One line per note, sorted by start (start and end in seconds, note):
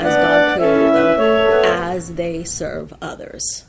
0.00 0.58 B3
0.00 0.59 D4
0.00 0.60 D5
0.00 0.58 F#5
0.58 1.16 C#4
0.58 1.20 E4
0.58 0.90 A4
0.58 1.76 E5
0.93 1.18 B4
1.16 1.46 A3
1.16 1.79 A4
1.16 1.77 C#5
1.51 1.81 B3